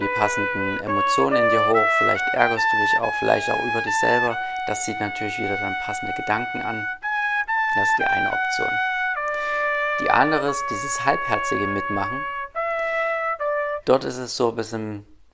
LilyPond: \new Staff \with { instrumentName = "trumpet" } { \time 4/4 \tempo 4 = 139 b'2 cis''4 d''4 | e''4 fis''8 g''8 a''4 gis''4~ | gis''4 a''4 fis''2~ | fis''1~ |
fis''16 gis''4 a''4~ a''16 g''8. fis''8.~ | fis''4~ fis''16 d''2~ d''8.~ | d''16 cis''2.~ cis''8.~ | cis''4 e''2 d''4 | }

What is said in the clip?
die passenden Emotionen in dir hoch, vielleicht ärgerst du dich auch, vielleicht auch über dich selber. Das zieht natürlich wieder dann passende Gedanken an. Das ist die eine Option. Die andere ist dieses halbherzige Mitmachen Dort ist es so ein bisschen